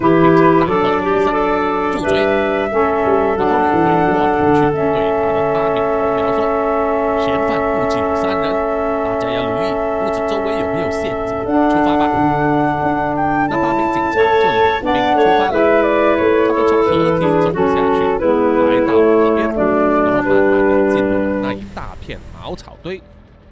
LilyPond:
<<
  \new Staff \with { instrumentName = "flute" } { \time 4/4 \tempo 4 = 89 b'4 d''2 e''4~ | e''4 fis''2 e''4~ | e''1~ | e''1~ |
e''4 fis''2~ fis''8 g''8 | a''2 fis''4 e''8 d''8 | cis''4 b'4 a'4 b'4 | cis''4 d''4 b'2 | }
  \new Staff \with { instrumentName = "clarinet" } { \time 4/4 g'4 a'8 g'8 a'4 b'4 | a'1~ | a'1~ | a'1~ |
a'1~ | a'4 cis''4 d''8 cis''8 b'4~ | b'8 a'4 gis'8 fis'4 e'4~ | e'4 d'2. | }
  \new Staff \with { instrumentName = "saxophone" } { \time 4/4 e'4 d'2. | cis'4 d'2 cis'4~ | cis'1~ | cis'1~ |
cis'4 d'2. | e'4 a'4 d'4 e'4~ | e'4. d'8 cis'4 b4 | a2 g2 | }
  \new Staff \with { instrumentName = "tuba" } { \time 4/4 e4 fis2 g4 | a8 g8 fis8 e8 fis8 d8 a4~ | a1~ | a1~ |
a4 d'4 d4 d'4 | cis'4 a4 b8 a8 gis4 | a4 e4 fis4 gis4 | a4 fis4 g2 | }
>>